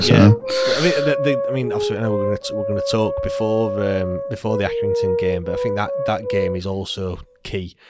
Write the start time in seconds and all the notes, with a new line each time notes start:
0.00 G#4
0.20 A#4
0.40 C5
0.78 C#5
1.59 G#4
2.00 C5
2.41 C#5
4.45 B4
4.63 A#4
5.42 B4
5.82 C#5
6.23 B4